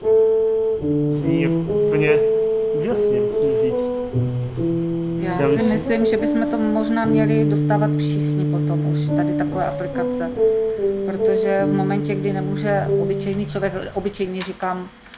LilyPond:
\new Staff \with { instrumentName = "tuba" } { \time 4/4 \tempo 4 = 145 a2 d4 e4 | gis4 a2 gis4 | a4 b4 b,4 e4~ | e4 a8 b8 cis'8 a8 d'4~ |
d'4 d2.~ | d2 d'4 cis'4 | b4 a4 g4 a4 | d2. g4 | }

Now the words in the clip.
Zní úplně úžasně, musím říct. Já, Já si myslím... myslím, že bychom to možná měli dostávat všichni potom už, tady takové aplikace. Protože v momentě, kdy nemůže obyčejný člověk, obyčejný říkám,